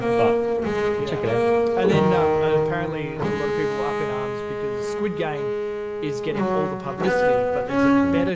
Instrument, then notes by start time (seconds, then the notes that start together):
double bass
0.00 A#3
0.64 G#3
1.27 A#3
1.93 D#3
3.22 G#3
6.37 F#3
7.06 B3
7.67 C#4